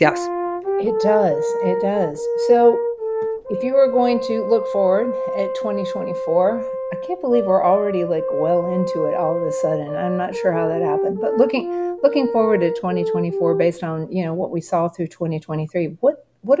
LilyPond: \new Staff \with { instrumentName = "horn" } { \time 4/4 \tempo 4 = 140 f'4. g'8 a'4 ais'4~ | ais'8 a'8 ais'2 a'4 | c''1~ | c''1~ |
c''4 d''2 c''4~ | c''2. d''4 | ais'8 a'8 g'4 a'4 f'4 | ais'2 a'4 g'4 | }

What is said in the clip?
Yes. It does. It does. So if you were going to look forward at 2024, I can't believe we're already like well into it all of a sudden. I'm not sure how that happened, but looking looking forward to 2024 based on, you know, what we saw through 2023, what what